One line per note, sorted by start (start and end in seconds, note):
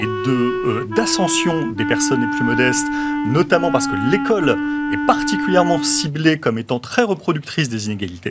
0.00 0.87 F#4
0.88 1.74 E4
1.74 3.47 D4
3.47 4.34 C#4
4.35 6.09 D4